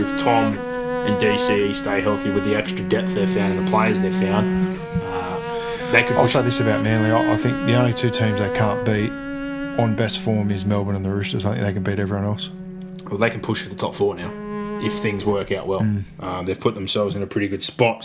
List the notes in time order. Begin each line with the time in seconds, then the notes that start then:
0.00 C#4
0.55 B3
1.59 C#4
2.65 F#3
4.76 A#3
5.78 B3
6.33 C#4
6.88 D#4
7.40 C#4
7.89 B3
8.98 C#4
10.02 F#3
14.22 G#3